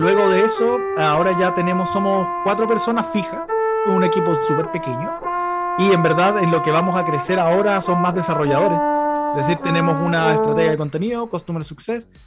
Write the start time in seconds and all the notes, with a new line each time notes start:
0.00 A4
0.55 G4
1.16 F4
2.90 E4
3.48 A4
4.63 E4
5.23 F4
7.26 E4
7.84 F4
8.14 E4
8.44 D4
9.60 C#4
10.19 A3